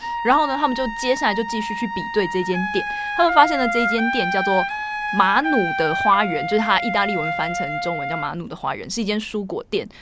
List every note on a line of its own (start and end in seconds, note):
0.00 2.53 A#5
2.53 3.25 G#5
3.27 3.98 F5
3.98 4.69 G5
4.69 5.42 G#5
5.43 6.12 G5
6.12 8.29 F5